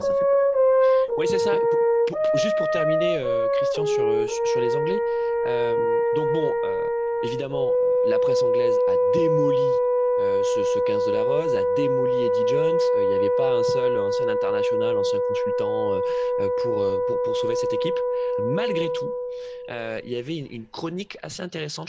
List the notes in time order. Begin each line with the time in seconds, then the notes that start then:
0.00 C#5
0.53 C5
1.09 A#4
2.12 D#5
3.21 C#5
3.75 G#4
4.28 A#4
7.50 B4